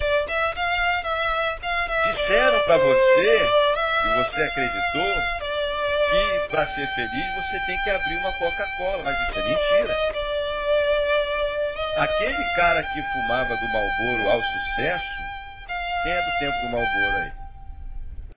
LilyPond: \new Staff \with { instrumentName = "violin" } { \time 4/4 \tempo 4 = 111 d''8 e''8 f''4 e''4 f''8 e''8 | d''4 c''4 d''4 e''4 | f''2 d''2 | g''1~ |
g''8. f''8 dis''8 d''8 dis''8 d''4~ d''16~ | d''4.~ d''16 dis''4 f''4 g''16~ | g''1~ | g''4 f''2 g''4 | }